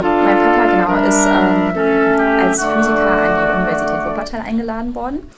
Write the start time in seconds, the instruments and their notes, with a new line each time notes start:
0.00 bassoon D4, clarinet F4, oboe A4, flute F5
0.86 bassoon G3, clarinet D4, oboe A#4, flute E5
1.73 bassoon A3, clarinet C#4, oboe A4
2.17 oboe G4
2.56 bassoon D3, clarinet A3, oboe F#4, flute D5